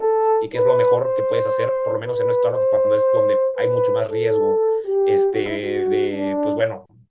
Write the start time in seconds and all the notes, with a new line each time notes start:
0.00 A4
0.53 B4
1.01 C5
2.03 B4
2.52 C5
3.54 B4
4.09 A4
4.84 G4
5.33 F#4
5.46 E4
5.62 F#4
6.11 D4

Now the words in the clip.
y qué es lo mejor que puedes hacer, por lo menos en un startup, cuando es donde hay mucho más riesgo este, de, pues bueno,